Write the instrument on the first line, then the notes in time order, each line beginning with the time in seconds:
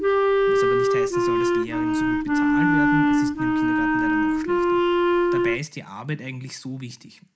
clarinet
0.00 G4
1.10 F4
1.67 D#4
2.24 D4
3.34 D#4
4.45 F4